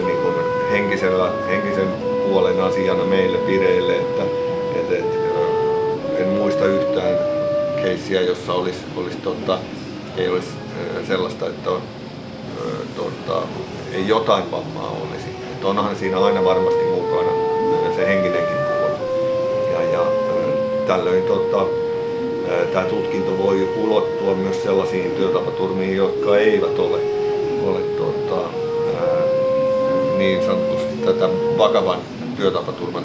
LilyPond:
\new Staff \with { instrumentName = "horn" } { \time 4/4 \tempo 4 = 60 b'4 cis''4 b'2~ | b'4 a'4 cis''4 d''4 | c''1~ | c''1 |
ais'4 a'4 d''4 c''4~ | c''4 ais'2.~ | ais'2 gis'2~ | gis'8 ais'8 c''2 ais'4 | }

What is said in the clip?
niin kuin henkisellä, henkisen puolen asiana meille vireille, että, että, että en muista yhtään keissiä, jossa olisi, olisi tota, ei olisi sellaista, että on, tota, jotain vammaa olisi. Että onhan siinä aina varmasti mukana se henkinenkin puoli. Ja, ja tällöin tota, tämä tutkinto voi ulottua myös sellaisiin työtapaturmiin, jotka eivät ole, ole tota, niin sanotusti tätä vakavan työtapaturman